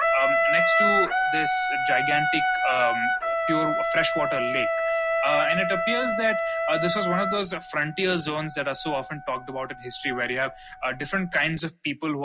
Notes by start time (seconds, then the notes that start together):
0.00 E5
1.10 F#5
3.21 E5
7.40 F#5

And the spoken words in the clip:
um, next to this gigantic um, pure freshwater lake. Uh, and it appears that uh, this was one of those frontier zones that are so often talked about in history, where you have uh, different kinds of people who